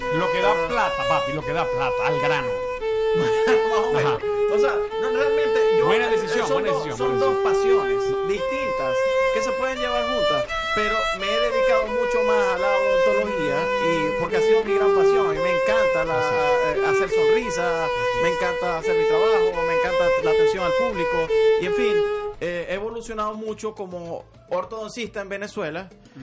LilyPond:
\new Staff \with { instrumentName = "violin" } { \time 4/4 \tempo 4 = 86 b'4 cis''4 b'2 | a'2 gis'4 a'4~ | a'2 g'2 | c''2 d''4 e''4 |
d''8 c''8 b'4 c''4 b'4~ | b'8 a'8 g'4 c''4 b'4 | g'8 a'8 b'2 a'4 | b'8 c''8 a'8 c''8 b'8 a'8 gis'4 | }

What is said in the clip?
Lo que da plata, papi, lo que da plata, al grano. más o menos. Ajá. O sea, no, realmente yo Buena eh, decisión, son, buena dos- decisión, son buena dos decisión. pasiones No. distintas que se pueden llevar juntas, pero me he dedicado mucho más a la odontología y porque ha sido mi gran pasión. A mí me encanta la- a- eh, hacer sonrisas, me encanta hacer mi trabajo, me encanta la atención al público y en fin, eh, he evolucionado mucho como ortodoncista en Venezuela